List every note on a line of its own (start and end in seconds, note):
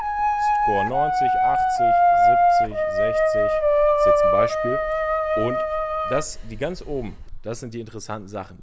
0.00 0.90 G#5
0.91 1.77 F#5
1.77 2.66 F5
2.71 3.60 D#5
3.60 4.48 D5
4.48 6.27 D#5